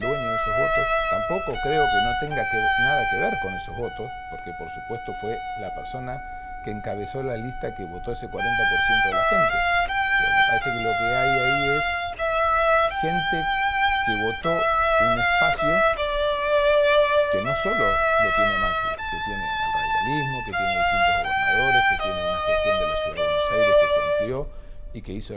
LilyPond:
\new Staff \with { instrumentName = "violin" } { \time 4/4 \tempo 4 = 79 e''2 fis''4 g''4~ | g''4 fis''2.~ | fis''2. g''4 | e''8 f''8 g''4 f''2 |
e''4 g''2 e''4 | f''8 e''8 d''2 e''4~ | e''4 a''2 f''4 | g''4 dis''4. d''4. | }